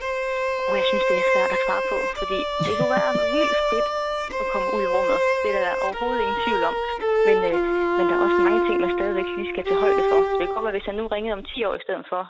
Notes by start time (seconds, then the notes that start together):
0.00 C5
2.15 D5
4.31 C5
5.92 A#4
7.00 A4
7.51 F4
9.64 G4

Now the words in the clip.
Og jeg synes, det er svært at svare på, fordi det kunne være vildt fedt at komme ud i rummet. Det er der overhovedet ingen tvivl om. Men, øh, men der er også mange ting, man stadigvæk lige skal tage højde for. Så det kan godt være, hvis jeg nu ringede om 10 år i stedet for,